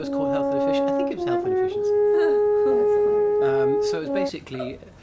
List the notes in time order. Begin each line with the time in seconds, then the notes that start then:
0.00 C#4
1.16 F4
1.43 F#4
1.70 G#4
4.02 C#4